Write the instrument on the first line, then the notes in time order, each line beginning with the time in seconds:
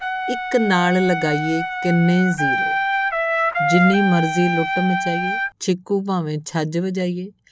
trumpet
0.00 F#5
2.37 G5
3.11 E5
3.54 F5
3.93 G5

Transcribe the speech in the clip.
ਇੱਕ ਨਾਲ ਲਗਾਈਏ ਕਿੰਨੇ ਜ਼ੀਰੋ। ਜਿੰਨੀ ਮਰਜ਼ੀ ਲੁੱਟ ਮਚਾਈਏ ਛਿੱਕੂ ਭਾਵੇਂ ਛੱਜ ਵਜਾਈਏ,